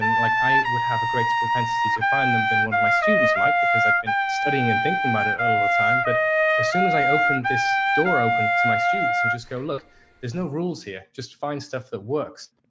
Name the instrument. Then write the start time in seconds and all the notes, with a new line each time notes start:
trumpet
0.00 A5
0.64 A#5
2.00 G5
2.71 F5
3.02 D#5
3.35 F5
4.05 G5
5.38 F5
6.04 D#5
6.72 F5
7.43 G5
8.05 F5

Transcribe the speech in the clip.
And like I would have a greater propensity to find them than one of my students might because I've been studying and thinking about it all the time. But as soon as I open this door open to my students and just go, look, there's no rules here, just find stuff that works.